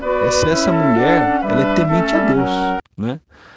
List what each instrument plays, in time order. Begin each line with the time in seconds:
0.00 bassoon B3, clarinet F#4, oboe B4, flute D5
0.48 bassoon C#4, clarinet E4, flute E5
0.70 oboe A4
0.96 bassoon D4, clarinet D4, flute F#5
1.22 clarinet C#4
1.40 bassoon G3, clarinet D4, oboe B4, flute E5
1.88 bassoon A3, clarinet C#4, oboe A4
2.12 bassoon G3
2.34 bassoon F#3, oboe A#4, flute F#5